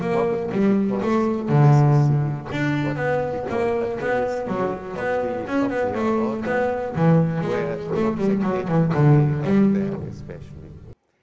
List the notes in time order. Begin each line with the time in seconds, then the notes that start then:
0.00 A#3
0.51 G3
1.01 A3
1.49 D3
2.51 D4
2.95 B3
3.49 A#3
4.00 B3
4.47 F#3
4.96 B3
5.46 C#4
5.70 B3
5.94 A3
6.45 B3
6.95 E3
7.40 G#3
7.95 A3
8.17 G3
8.43 F#3
8.68 E3
8.93 D3
9.43 G3